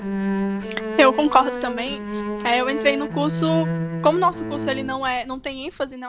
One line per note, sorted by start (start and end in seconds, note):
0.00 0.61 G3
0.62 1.23 A3
1.23 1.85 B3
1.88 2.49 G#3
2.49 3.09 A3
3.09 4.31 E3
4.31 4.93 A2